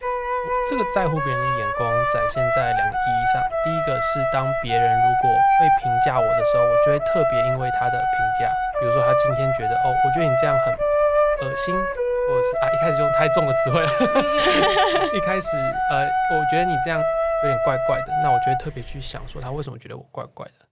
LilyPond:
\new Staff \with { instrumentName = "flute" } { \time 4/4 \tempo 4 = 103 b'2 cis''4 d''4 | e''8 fis''16 g''16 fis''4 e''2 | fis''4 g''4 fis''8 e''8 d''4 | e''4 fis''2 d''4 |
e''8 fis''4 e''4 d''4 cis''8~ | cis''8 b'4 e''2 d''8~ | d''2~ d''8 e''8 fis''4~ | fis''4 e''2 fis''4 | }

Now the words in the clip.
我这个在乎别人的眼光，展现在两个意义上。第一个是当别人如果会评价我的时候，我就会特别因为他的评价，比如说他今天觉得哦，我觉得你这样很恶心。或者是啊，一开始用太重的词汇了。一开始，呃，我觉得你这样有点怪怪的，那我就会特别去想说他为什么觉得我怪怪的。